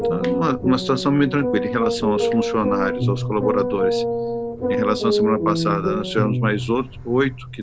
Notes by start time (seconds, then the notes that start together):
0.00 A#3
0.20 B3
0.62 F#3
1.40 B3
1.79 A#3
2.01 G#3
2.19 A#3
2.63 B3
2.99 B2
3.40 B3
3.77 A#3
4.61 B3
4.99 G#3
5.39 E3
5.83 F#3
6.17 B2